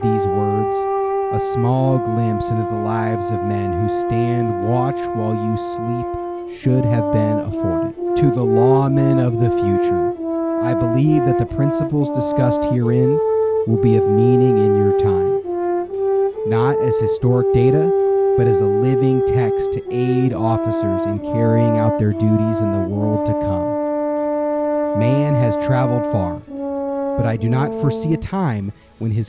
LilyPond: \new Staff \with { instrumentName = "horn" } { \time 4/4 \tempo 4 = 68 g'2 f'2~ | f'2.~ f'8 d'8~ | d'8 e'8 f'8 g'8 e'8 f'4 e'8~ | e'8 f'8 e'8 d'4 a'4 g'8~ |
g'4. f'8 g'8 a'4 g'8~ | g'2~ g'8 fis'8 e'4 | d'4 e'4 d'2~ | d'2 cis'4 a4 | }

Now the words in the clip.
these words a small glimpse into the lives of men who stand watch while you sleep should have been afforded. To the lawmen of the future, I believe that the principles discussed herein will be of meaning in your time. Not as historic data, but as a living text to aid officers in carrying out their duties in the world to come. Man has traveled far but I do not foresee a time when his